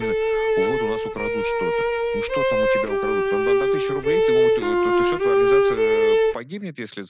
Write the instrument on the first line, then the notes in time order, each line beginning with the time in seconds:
violin
0.00 A4
1.16 A#4
2.28 C5
2.87 G4
4.04 A4
4.61 F4
5.19 G4
5.76 A4